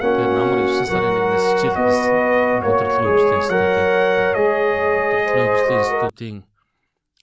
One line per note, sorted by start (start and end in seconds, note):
0.00 0.87 A#3
0.00 0.88 C#4
0.00 0.88 F#4
0.00 1.74 F#5
0.88 1.76 F#3
0.88 3.04 F#4
0.88 1.75 A#4
1.74 2.62 B3
1.74 2.61 B4
1.74 2.61 D#5
2.61 3.06 A#3
2.61 5.22 C#5
2.61 3.49 C#5
3.04 3.48 G#3
3.04 3.47 G#4
3.48 4.35 F#3
3.48 4.35 A#4
3.48 4.34 F#5
4.34 6.09 G#3
4.34 5.65 G#4
4.34 6.08 D#5
5.24 5.90 C5
5.66 6.09 F#4
5.90 6.09 A#4